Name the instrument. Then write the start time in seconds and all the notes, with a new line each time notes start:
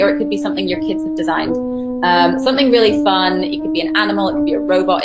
tuba
0.00 D4
0.72 D#4
1.46 B3
2.15 C4
2.87 D4
3.58 D#4
4.31 D4